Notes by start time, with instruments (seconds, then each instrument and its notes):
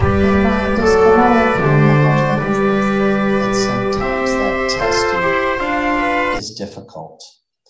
0.00 double bass G3, trombone G4, viola B4, trumpet D5
0.80 double bass F#3, viola A4, trombone A4
1.21 viola B4
1.59 double bass D3, trombone G4, viola C5
2.01 trombone F#4
2.38 double bass G3, trombone G4, viola B4
3.99 double bass C4, viola C5, trumpet E5
4.79 double bass F4, trombone A4, trumpet C5
5.19 double bass E4, trombone G4
5.58 double bass D4, trombone F4, trumpet F5
5.99 viola B4